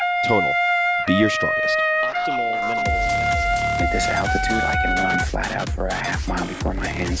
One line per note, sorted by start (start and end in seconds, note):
0.00 1.05 F5
1.06 2.11 D#5
2.13 4.23 F5
4.24 5.24 F#5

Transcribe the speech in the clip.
Tonal. Be your strongest. Optimal minimal. At this altitude, I can run flat out for a half mile before my hands